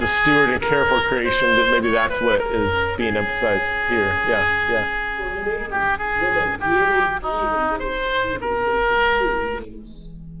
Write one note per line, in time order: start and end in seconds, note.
0.00 0.59 G#4
0.61 1.21 A#4
1.24 1.82 C5
1.82 2.09 C#5
2.09 2.38 B4
2.38 2.98 A#4
2.99 5.69 G#4
5.71 5.98 G4
5.98 6.58 G#4
6.60 7.20 G4
7.22 7.79 D#4
7.79 8.39 C5
8.41 9.61 A#4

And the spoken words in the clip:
to steward and care for creation, that maybe that's what is being emphasized here. Yeah, yeah. Well, he names woman. He names Eve in Genesis three, but in Genesis two, he names